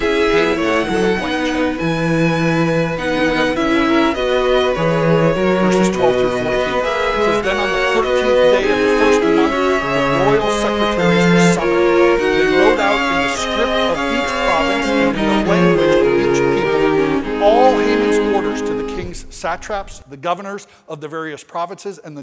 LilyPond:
<<
  \new Staff \with { instrumentName = "violin" } { \time 4/4 \tempo 4 = 101 e''4 fis''2 gis''4~ | gis''4 fis''4 e''4 dis''4 | cis''2 dis''4. e''8~ | e''8 fis''4 dis''4 gis''4 e''8~ |
e''4. dis''4 f''4 cis''8~ | cis''8 fis''4 f''4 dis''4 f''8~ | f''4. dis''8 cis''8 c''8 ais'4~ | ais'4 gis'2. | }
  \new Staff \with { instrumentName = "violin" } { \time 4/4 gis'4 cis''8 a'8 b'2~ | b'2~ b'8 ais'8 b'4~ | b'4 ais'4 b'2~ | b'8 cis''4 b'4 gis'4. |
cis''4. c''2 ais'8~ | ais'4 c''8 cis''4 dis''4 cis''8~ | cis''4 c''8 ais'8 gis'2 | g'4 dis'2. | }
  \new Staff \with { instrumentName = "viola" } { \time 4/4 e'2 dis'4 e'4~ | e'4 dis'4 e'4 fis'4 | gis'4 fis'2~ fis'8 gis'8~ | gis'8 fis'2 dis'4 e'8 |
fis'8 gis'2 a'4 f'8~ | f'8 fis'4 gis'2~ gis'8~ | gis'8 cis'4 dis'8 f'2 | dis'8 cis'8 c'2. | }
  \new Staff \with { instrumentName = "cello" } { \time 4/4 cis'8 b8 a8 fis8 b4 e4~ | e4 b4 cis'4 b4 | e4 fis4 b,4 b8 ais8 | gis8 ais4 b4 c'4 cis'8~ |
cis'8 cis4 gis4 f4 ais8~ | ais8 dis'4 cis'4 c'4 cis'8 | c'8 ais8 gis8 g8 f8 dis8 cis4 | dis4 gis2. | }
>>